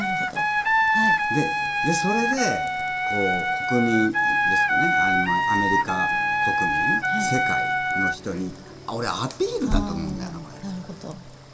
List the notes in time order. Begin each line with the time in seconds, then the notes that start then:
0.00 F#5
0.34 G#5
0.65 A5
1.18 G#5
2.36 F#5
4.12 G#5
4.68 F#5
5.26 A#5
5.86 G#5
7.01 F#5